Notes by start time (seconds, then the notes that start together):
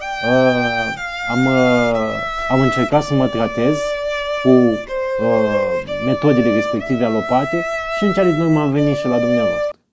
0.00 G5
0.96 F5
1.94 E5
2.93 D5
4.88 C5
5.87 D5
6.79 E5
8.76 D5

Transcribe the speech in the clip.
uh, am, uh, am încercat să mă tratez cu uh, metodele respective alopate și în cea din urmă am venit și la dumneavoastră.